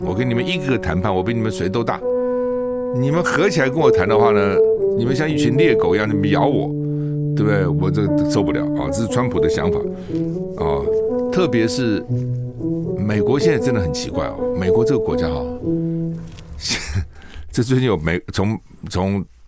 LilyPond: \new Staff \with { instrumentName = "tuba" } { \time 4/4 \tempo 4 = 119 fis1 | b2.~ b8 a8 | gis4 a8 g8 fis8 d8 a4 | d1 |
d'4. cis'8 b8 a8 gis8 fis8 | e8 fis8 gis8 a8 b2 | b,4 e8 fis8 gis8 a8 b4 | cis'8 b8 a4 b4 e4 | }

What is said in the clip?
我跟你们一个个谈判，我比你们谁都大。你们合起来跟我谈的话呢，你们像一群猎狗一样，你们咬我，对不对？我这受不了啊！这是川普的想法啊。特别是美国现在真的很奇怪哦，美国这个国家哈，这最近有美从从